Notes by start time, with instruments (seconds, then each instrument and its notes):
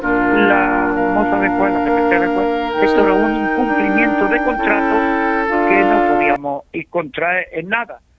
0.00 bassoon A#2, clarinet D4, oboe F4, flute A#4
0.94 oboe A#4, flute F5
1.84 bassoon A#3
2.72 bassoon D#3, clarinet D#4, flute G5
3.66 bassoon D4
4.55 bassoon C#4, clarinet E4, oboe A4
5.48 bassoon D4, clarinet F4, flute F5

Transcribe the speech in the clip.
la moza de juez, la secretaria de juez, que esto era un incumplimiento de contrato que no podíamos ir contra en nada.